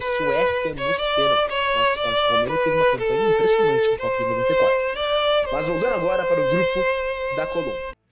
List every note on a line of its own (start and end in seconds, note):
0.00 0.73 B4
0.77 0.98 C#5
0.98 1.48 D5
1.49 1.96 C#5
1.96 2.46 D5
2.48 2.98 B4
2.99 3.98 A4
3.98 4.95 C5
4.95 5.45 D5
5.45 7.93 C5